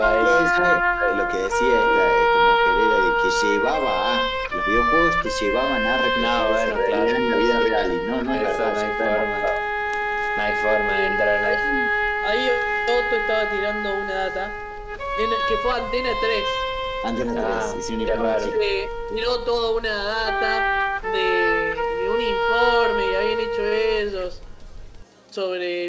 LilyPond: \new Staff \with { instrumentName = "oboe" } { \time 4/4 \tempo 4 = 80 f'2 ais'2~ | ais'4 c''4 d''4 c''4~ | c''4 ais'2 gis'4~ | gis'1~ |
gis'1 | cis''4 c''2 ais'4~ | ais'2. g'4 | a'4 ais'2. | }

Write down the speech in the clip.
que ahí. ella, lo que decía esta, esta mujer era de que llevaba a, los videojuegos te llevaban a repetir No, esa bueno, realidad claro. en la vida real y no, no es eso verdad. no hay forma. No hay forma de entrar en eso. Ahí Otto estaba tirando una data en- que fue Antena 3. Antena 3, Ah, hicieron tiró toda una data de, de un informe que habían hecho ellos sobre,